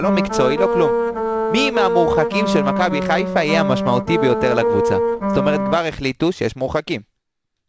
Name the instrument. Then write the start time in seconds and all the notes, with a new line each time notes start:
bassoon
0.01 G3
0.28 A3
0.55 A#3
1.14 A3
1.72 A#3
2.30 G3
2.87 F#3
3.46 G3
4.05 A3
4.59 A#3
5.20 G3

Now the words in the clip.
לא מקצועי, לא כלום. מי מהמורחקים של מכבי חיפה יהיה המשמעותי ביותר לקבוצה? זאת אומרת, כבר החליטו שיש מורחקים.